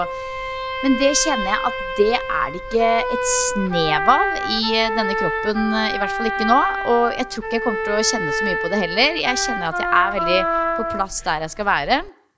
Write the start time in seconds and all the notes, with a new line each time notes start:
0.00 C5
2.78 B4
3.69 G4
4.62 A4
5.53 G4
7.41 A4
9.22 G4
9.70 F4
10.15 E4